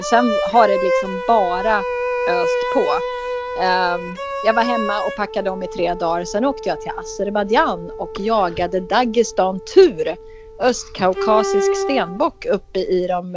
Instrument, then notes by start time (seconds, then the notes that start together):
violin
0.00 D5
0.54 C5
1.04 B4
4.15 C#5
5.19 A4
11.14 G4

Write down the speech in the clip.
sen har det liksom bara öst på. Ehm, jag var hemma och packade om i tre dagar. Sen åkte jag till Azerbajdzjan och jagade Dagestan tur. Östkaukasisk stenbock uppe i de